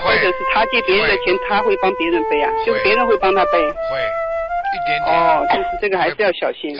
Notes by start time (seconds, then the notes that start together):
0.00 C5
1.09 B4
2.12 A4
2.66 C5
3.20 D5
3.74 E5
4.48 F5
4.62 G5
4.74 F5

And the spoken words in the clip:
或者是他借别人的钱，他会帮别人背啊？就是别人会帮他背？会，一点点。哦，就是这个还是要小心。